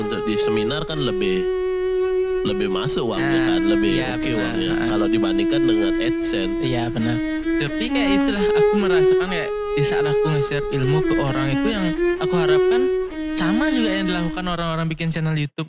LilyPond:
\new Staff \with { instrumentName = "viola" } { \time 4/4 \tempo 4 = 133 gis'2 fis'2~ | fis'2. e'4~ | e'4 dis'4 e'2~ | e'2.~ e'8 dis'8~ |
dis'8 e'8 dis'8 cis'4 gis'4 fis'8~ | fis'8 gis'2.~ gis'8 | fis'8 e'8 dis'8 cis'8 dis'8 f'8 fis'4~ | fis'4 dis'2. | }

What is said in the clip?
untuk di seminar kan lebih lebih masuk uangnya Nah, kan, lebih iya, oke benar. uangnya. Nah. Kalau dibandingkan dengan AdSense. Iya benar. Tapi kayak itulah aku merasakan kayak di saat aku nge-share ilmu ke orang itu yang aku harapkan sama juga yang dilakukan orang-orang bikin channel YouTube